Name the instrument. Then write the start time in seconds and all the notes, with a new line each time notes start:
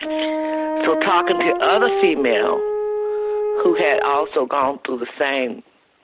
horn
0.01 D#4
1.07 F4
1.59 G4
2.15 G#4